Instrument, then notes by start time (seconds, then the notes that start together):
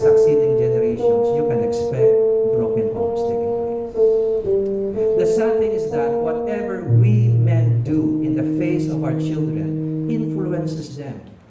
tuba
0.00 A3
0.98 A#3
1.96 A3
2.95 A#3
3.94 A3
4.44 G3
4.94 A3
5.90 A#3
6.86 A#2
7.87 D#3